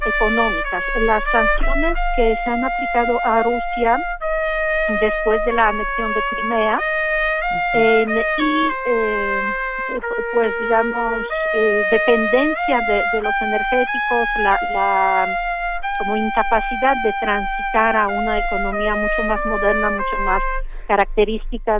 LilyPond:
\new Staff \with { instrumentName = "trumpet" } { \time 4/4 \tempo 4 = 93 d''4 cis''4 d''8 e''8 f''4~ | f''2~ f''8 dis''4.~ | dis''8 cis''2 dis''4 f''8~ | f''8 dis''8 cis''8 c''2 ais'8~ |
ais'4. dis''2 f''8~ | f''8 g''4 gis''4 f''4.~ | f''8 g''2.~ g''8 | f''4 dis''4 d''4 c''4 | }